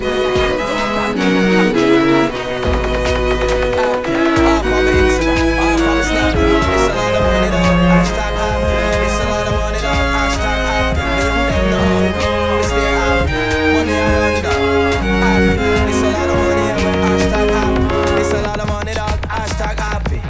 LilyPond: <<
  \new Staff \with { instrumentName = "violin" } { \time 4/4 \tempo 4 = 104 dis''4 e''4 fis''4 e''4 | dis''2. e''4 | fis''4 gis''4 fis''4 e''4 | dis''4 cis''4 dis''2~ |
dis''4 f''4 fis''4 f''4 | dis''2 f''4 g''4 | gis''4 f''4 fis''4 f''8 dis''8 | cis''4 dis''2 cis''4 | }
  \new Staff \with { instrumentName = "violin" } { \time 4/4 b'2 ais'4 gis'8 ais'8 | b'2.~ b'8 ais'8 | b'2 cis''8 dis''8 gis'8 ais'8 | c''4 cis''8 c''2~ c''8~ |
c''4 cis''4 dis''4 cis''4~ | cis''4 c''4 cis''8 c''8 ais'4 | c''4 gis'4 ais'4 gis'8 fis'8 | f'4 ais'4 gis'8 fis'8 f'4 | }
  \new Staff \with { instrumentName = "viola" } { \time 4/4 fis'4 gis'4 cis'8 dis'8 e'4 | fis'2. e'4 | fis'4 e'4. dis'8 e'8 fis'8 | gis'1~ |
gis'1 | ais'4 gis'2 dis'4~ | dis'4 cis'2 c'4 | cis'2 c'4 gis4 | }
  \new Staff \with { instrumentName = "cello" } { \time 4/4 b8 ais8 gis4 fis4 cis4 | b,2 b4 cis'4 | dis'4 e'4 ais8 c'8 cis'4 | gis8 fis8 f4 gis2~ |
gis4 cis'4 c'4 cis'4 | fis4 gis4 cis'4 dis'4 | gis4 cis'4 fis4 gis4 | ais8 gis8 fis4 gis4 cis4 | }
>>